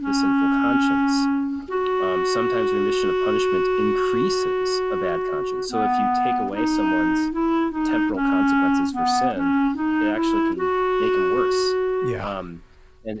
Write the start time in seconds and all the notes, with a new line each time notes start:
0.00 C#4
1.68 F#4
5.69 B3
6.52 D#4
7.32 E4
7.71 D#4
8.12 C#4
8.92 B3
9.34 C#4
9.74 D#4
10.14 E4
10.56 F#4